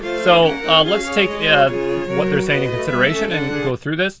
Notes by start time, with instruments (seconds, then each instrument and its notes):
0.00 cello A3, viola F4, violin C5 F5
0.23 viola D#4
0.41 cello A#3, viola C#4, violin A#4 F#5
0.62 cello C4, viola D#4
0.83 cello C#4, viola F4, violin G#4 F5
0.93 viola F#4
1.04 viola G#4, violin C#5
1.26 cello G#3, violin D#5
1.44 viola F#4, violin C5
1.65 cello C#3, viola F4, violin G#4 C#5
2.05 cello F#3, viola F#4, violin A#4
2.46 cello B3, violin B4 D#5
2.69 cello A3
2.88 cello G3, viola B3, violin E5
3.09 cello A3, viola C#4, violin A4
3.28 cello D3, viola D4, violin F#5
3.52 violin G#4